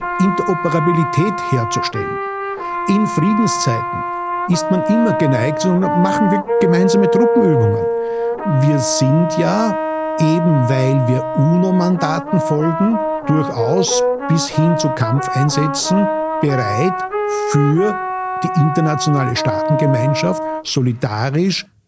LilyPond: \new Staff \with { instrumentName = "trombone" } { \time 4/4 \tempo 4 = 93 f'2. g'4 | f'2. dis'4~ | dis'4 d'4 ais2~ | ais4 dis'2.~ |
dis'2~ dis'8 cis'8 dis'8 e'8 | dis'8 cis'8 ais8 b8 cis'8 dis'8. e'16 fis'8 | cis'8 dis'4 fis'4 gis'4 fis'8~ | fis'2 dis'2 | }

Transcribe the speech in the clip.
Interoperabilität herzustellen. In Friedenszeiten ist man immer geneigt, machen wir gemeinsame Truppenübungen. Wir sind ja, eben weil wir UNO-Mandaten folgen, durchaus bis hin zu Kampfeinsätzen bereit für die internationale Staatengemeinschaft solidarisch